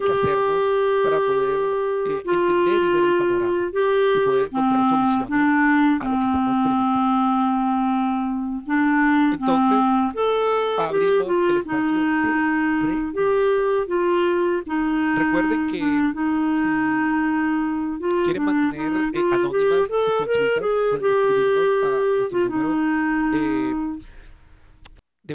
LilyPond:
\new Staff \with { instrumentName = "clarinet" } { \time 4/4 \tempo 4 = 80 g'2. f'4~ | f'4 g'4 c'4 d'4 | c'2.~ c'8 d'8~ | d'8 c'4 a'4 g'8 f'8 dis'8~ |
dis'4. g'4 f'4 dis'8~ | dis'4 d'8 dis'2~ dis'8 | f'8 d'8 dis'8 f'8 g'8 a'8 ais'8 gis'8 | g'4.~ g'16 f'16 dis'2 | }